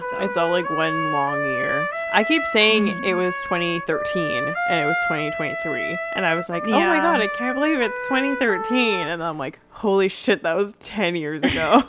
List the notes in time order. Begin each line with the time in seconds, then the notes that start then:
0.00 B4
0.63 C#5
1.27 D5
1.92 E5
2.58 C#5
3.91 D5
4.54 F5
5.17 E5
6.51 D5
7.80 B4
8.46 A4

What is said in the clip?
So it's all like one long year. I keep saying it Mhm. was 2013 and it was 2023. And I was like, oh my God, I can't believe it's 2013. And I'm like, holy shit, that was 10 years ago.